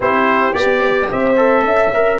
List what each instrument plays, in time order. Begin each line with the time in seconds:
0.00 tuba C4, trombone E4, horn G4, trumpet C5
0.53 tuba B3, trombone G4, trumpet D5
1.10 tuba C4, horn C5, trumpet E5
1.36 trombone A4
1.64 tuba C#4, horn E5
1.94 trombone A#4